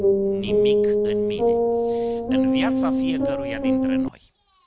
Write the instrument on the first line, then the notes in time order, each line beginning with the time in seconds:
tuba
0.00 G3
0.47 G#3
1.38 A#3
2.28 C4
3.19 C#4
3.62 C4